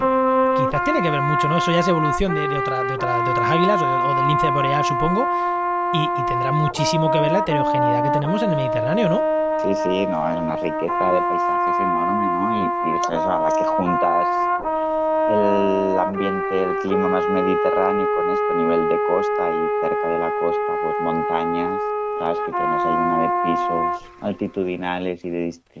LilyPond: \new Staff \with { instrumentName = "trombone" } { \time 4/4 \tempo 4 = 80 c'4 f'2 g'4 | f'1~ | f'4 dis'4 d'4 dis'4~ | dis'2~ dis'8 f'4.~ |
f'4. dis'4 f'4 dis'8~ | dis'4. g'4 gis'4.~ | gis'1~ | gis'2 f'2 | }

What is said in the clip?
quizás tiene que ver mucho, ¿no? Eso ya es evolución de, de, otra, de, otra, de otras águilas o, del lince boreal, supongo, y, tendrá muchísimo que ver la heterogeneidad que tenemos en el Mediterráneo, ¿no? Sí, sí, no, es una riqueza de paisajes enorme, ¿no? Y, y es eso, a la que juntas el ambiente, el clima más mediterráneo con esto, nivel de costa y cerca de la costa, pues montañas, claro, es que tienes ahí una de pisos altitudinales y de